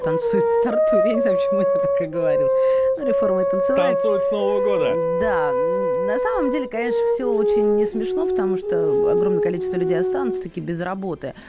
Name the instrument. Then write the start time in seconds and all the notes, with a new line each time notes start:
horn
0.00 B4
0.21 A#4
0.68 D#5
1.13 C#5
2.12 C5
2.99 C#5
4.38 B4
6.74 A#4
7.20 G#4
7.92 F#4
8.62 G#4
9.53 F#4